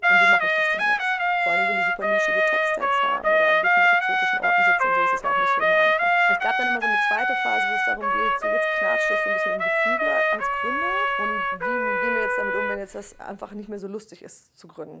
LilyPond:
\new Staff \with { instrumentName = "trumpet" } { \time 4/4 \tempo 4 = 150 f''4 dis''4 gis''8 fis''8 f''4~ | f''4 dis''2 cis''4 | dis''4 f''4 fis''4 f''4 | c''4 cis''4 dis''4 f''4 |
fis''4 gis''4 fis''2 | cis''4 dis''2. | e''4 dis''4 cis''2~ | cis''4 b'2. | }